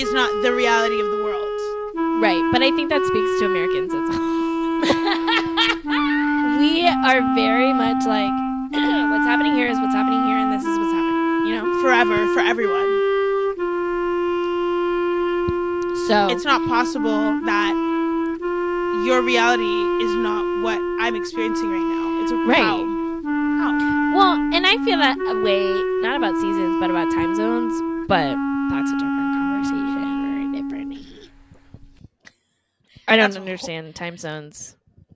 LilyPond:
\new Staff \with { instrumentName = "clarinet" } { \time 4/4 \tempo 4 = 62 gis'2 e'4 fis'4 | e'2 d'4 c'4~ | c'4 d'4 c'4 e'4 | f'4 g'4 f'2~ |
f'4 e'8 d'8 e'4 f'4~ | f'2 e'2 | d'4. cis'8 fis'4 e'4~ | e'4 cis'2. | }